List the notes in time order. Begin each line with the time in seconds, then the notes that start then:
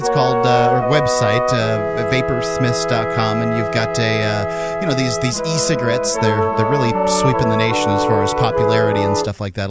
0.00 A#3 F#4 C#5 F#5
0.79 B3 B4 D#5
1.59 E3 G#4 E5
5.31 G#3 E4 B4
6.12 A3 A4 C#5
6.50 G#3
6.89 F#3 D4 D5
7.31 E3 E4 C#5
7.67 D3 F#4 B4
8.47 E3 E4 G#4
8.88 D4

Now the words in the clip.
It's called uh, or website uh, vaporsmiths.com, and you've got a uh, you know these these e-cigarettes. They're they're really sweeping the nation as far as popularity and stuff like that.